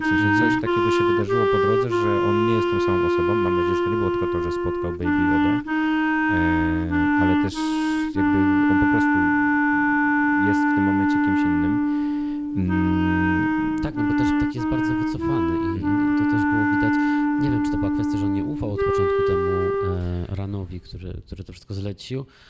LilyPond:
\new Staff \with { instrumentName = "clarinet" } { \time 4/4 \tempo 4 = 96 dis'4 f'4 g'4 f'4~ | f'1 | d'4 dis'2 d'4 | dis'4 d'2.~ |
d'1~ | d'16 dis'2 d'4 dis'8.~ | dis'16 e'4 d'2~ d'8.~ | d'2 g'2 | }